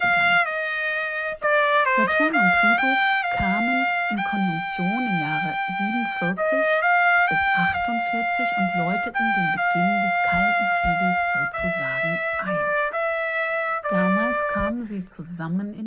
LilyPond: \new Staff \with { instrumentName = "trumpet" } { \time 4/4 \tempo 4 = 130 f''4 dis''2 d''4 | c''8 dis''8 f''4 g''4 f''4~ | f''4 g''2.~ | g''4.~ g''16 dis''4 f''4 g''16~ |
g''8. f''2. g''16~ | g''8. f''2.~ f''16~ | f''4 e''2 d''4 | e''2 d''2 | }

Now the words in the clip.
begann. Saturn und Pluto kamen in Konjunktion im Jahre 47 bis 48 und läuteten den Beginn des Kalten Krieges sozusagen ein. Damals kamen sie zusammen in